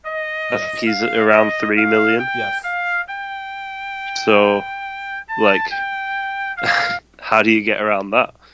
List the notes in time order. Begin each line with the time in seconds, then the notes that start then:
0.04 D#5
0.86 F5
1.30 D#5
1.76 F5
2.18 G5
2.63 F5
3.07 G5
5.27 A5
5.69 G5
6.56 F5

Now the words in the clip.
I Yes. think he's around three million. Yes. So, like, how do you get around that